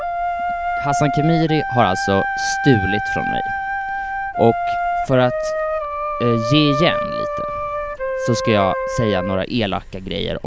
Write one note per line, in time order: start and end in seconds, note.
0.00 1.45 F5
1.45 4.33 G5
4.33 5.06 F5
5.07 5.79 D#5
5.79 7.96 D5
7.98 9.42 C5